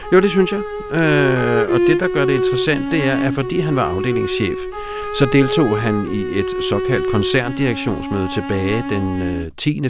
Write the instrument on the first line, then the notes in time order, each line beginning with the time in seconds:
viola
0.02 G#4
1.03 F#4
1.36 G#4
1.68 F4
1.99 F#4
2.68 C#4
3.40 F#4
4.72 G#4
6.06 F#4
7.42 C#4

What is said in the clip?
Jo, det synes jeg. Øh, og det, der gør det interessant, det er, at fordi han var afdelingschef, så deltog han i et såkaldt koncerndirektionsmøde tilbage den øh, 10.